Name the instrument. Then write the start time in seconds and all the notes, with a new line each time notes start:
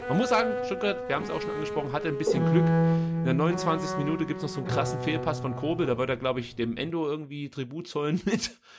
double bass
0.00 B3
1.19 G#3
2.34 E3
3.50 F#3
4.68 B2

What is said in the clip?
Man muss sagen, Stuttgart, wir haben es auch schon angesprochen, hatte ein bisschen Glück. In der 29. Minute gibt's noch so einen krassen Fehlpass von Kobel. Da wird er, glaube ich, dem Endo irgendwie Tribut zollen mit.